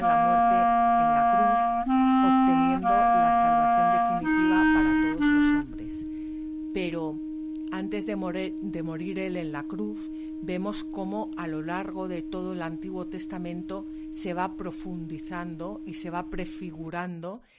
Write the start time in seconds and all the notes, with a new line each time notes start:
0.00 A#3
1.86 C4
2.82 A#3
4.21 D#4
5.17 D4
5.62 D#4